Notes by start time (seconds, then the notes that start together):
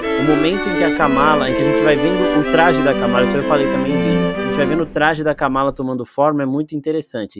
0.00 C#4 E4 A4 E5
0.26 G4
0.51 D4 F#4 F#5
0.73 A4
0.96 G#3 B3 B4 E5
1.23 D5
1.46 A3 E4 A4 C5
1.94 B3 D4 D5
2.19 G4
2.42 C4 E5
2.89 G3 B3 D5
3.14 F4
3.39 A3 C4 E4 C5
3.63 G3
3.86 F3 A4 D5
4.33 G3 B3 G4
4.59 F4